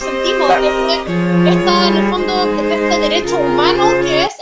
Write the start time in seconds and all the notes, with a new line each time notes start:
0.00 C4 G4 C5 D#5
0.51 A#4
1.06 F3 F4 G#4 C#5
1.63 G3
2.15 G#3 D#4 C5
3.20 C#3 F4 A#4
3.75 C5
4.02 C#5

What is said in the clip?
sentimos, Claro. desde esta, en el fondo, desde este derecho humano que es